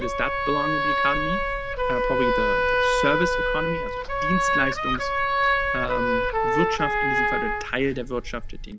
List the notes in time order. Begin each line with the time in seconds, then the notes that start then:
0.00 C#5
1.77 B4
4.08 C#5
4.75 D#5
4.98 C#5
5.88 B4
6.32 A4
6.78 G#4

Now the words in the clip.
does that belong in the economy? Uh, probably the, the service economy, also die Dienstleistungs- ähm, in diesem Fall oder Teil der Wirtschaft, den